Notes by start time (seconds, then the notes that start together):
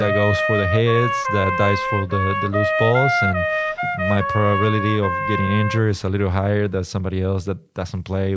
0.00 D#5
0.85 C#5
1.24 C5
2.09 C#5
2.52 D#5
2.94 F5
3.33 D#5
3.77 F5
3.98 D#5
4.18 C#5
5.01 C5